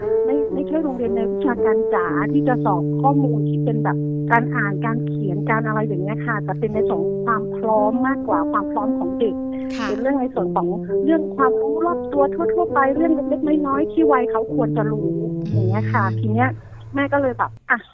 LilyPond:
\new Staff \with { instrumentName = "tuba" } { \time 4/4 \tempo 4 = 116 a4 fis4 g4 a4 | d1~ | d1~ | d4 g2 c'4 |
d'4 c'2. | f4 g4 a4 b8 g8 | a8 b8 c'4 fis8 gis8 a4 | d4 e4 a,2 | }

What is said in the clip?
ไม่ไม่ใช่โรงเรียนในวิชาการจ๋าที่จะสอบข้อมูลที่เป็นแบบการอ่านการเขียนการอะไรอย่างเงี้ยค่ะแต่เป็นในส่วนของความพร้อมมากกว่าความพร้อมของเด็กค่ะเป็นเรื่องในส่วนของเรื่องความรู้รอบตัวทั่ว ๆ ไปเรื่องเล็กๆน้อยๆที่วัยเขาควรจะรู้อืมอย่างเงี้ยค่ะ ทีเนี้ยแม่ก็เลยแบบอะ